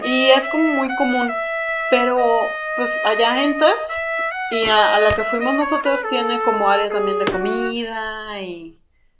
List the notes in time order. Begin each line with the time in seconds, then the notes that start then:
0.00 D#5
0.42 E5
0.88 F#5
1.28 E5
2.16 D#5
3.88 E5
4.31 F#5
4.52 E5
4.74 D#5
5.17 E5
5.40 D#5
5.61 C#5
5.84 B4
6.03 A4
6.89 G#4
7.32 F#4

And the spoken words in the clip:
y es como muy común. Pero, pues allá entras y a, a la que fuimos nosotros tiene como área también de comida y,